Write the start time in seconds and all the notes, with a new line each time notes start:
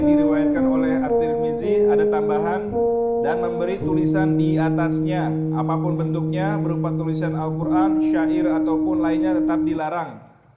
0.00 D4
0.55 C4
1.07 A#3
1.62 G#3
2.71 A#3
3.81 D#3
7.61 D#4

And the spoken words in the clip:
yang diriwayatkan oleh At-Tirmizi ada tambahan dan memberi tulisan di atasnya apa pun bentuknya berupa tulisan Al-Qur'an, syair ataupun lainnya tetap dilarang.